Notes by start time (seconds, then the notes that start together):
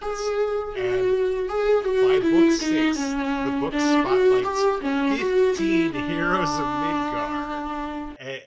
0.01 G#4
0.75 F#4
1.48 G#4
1.84 F#4
2.22 E4
2.60 D#4
2.95 C#4
3.72 D4
4.06 F#4
4.43 G4
4.81 C#4
5.18 F#4
5.58 E4
5.92 D4